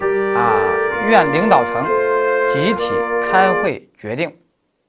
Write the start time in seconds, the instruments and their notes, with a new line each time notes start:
0.00 tuba G3, trombone G4, horn A#4, trumpet D5
0.46 tuba A3
0.91 tuba A#3, trombone F4
1.83 tuba A3, trumpet C5, horn C5
2.75 tuba A#3, horn A#4, trumpet D5
3.25 horn G#4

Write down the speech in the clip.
啊，院领导层集体开会决定，